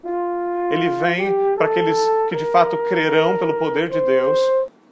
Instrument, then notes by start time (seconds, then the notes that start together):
horn
0.03 F4
1.17 G4
1.56 A4
2.31 A#4
3.90 C5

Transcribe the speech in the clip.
ele vem para aqueles que de fato crerão pelo poder de Deus,